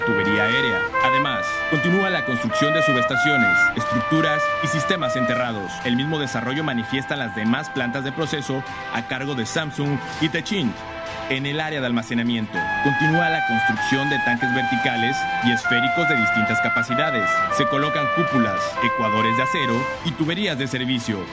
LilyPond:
\new Staff \with { instrumentName = "trumpet" } { \time 4/4 \tempo 4 = 96 ais'4. c''8 d''2 | dis''4 f''4 d''2 | dis''8. g''2.~ g''16~ | g''1~ |
g''1 | gis''4 g''4 gis''4 g''4~ | g''4 f''2 e''4 | d''2 c''2 | }